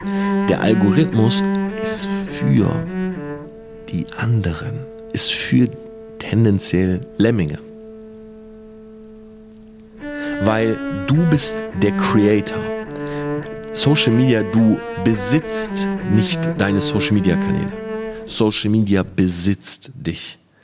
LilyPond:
\new Staff \with { instrumentName = "cello" } { \time 4/4 \tempo 4 = 105 g4 fis4 g4 a8 g8 | d8 e8 fis8 d8 a2~ | a1~ | a1~ |
a4. d'4 cis'4 b8 | a8 g4 a4 d4 a8~ | a4. ais4 b8 a8 g8 | fis8 e8 d4 g4 a4 | }